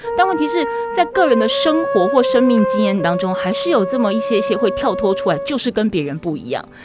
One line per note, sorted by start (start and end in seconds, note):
0.03 1.13 A#4
1.13 1.49 C5
1.49 2.20 C#5
2.20 2.95 C5
2.97 5.56 C#5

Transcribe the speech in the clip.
但问题是在个人的生活或生命经验当中，还是有这么一些些会跳脱出来，就是跟别人不一样。